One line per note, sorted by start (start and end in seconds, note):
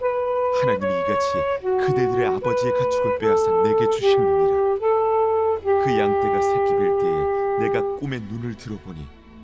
0.00 0.78 B4
0.78 1.58 C#5
1.59 2.39 F#4
2.41 3.19 B4
3.19 3.99 A4
3.99 4.79 G4
4.79 5.59 A4
5.62 8.02 G4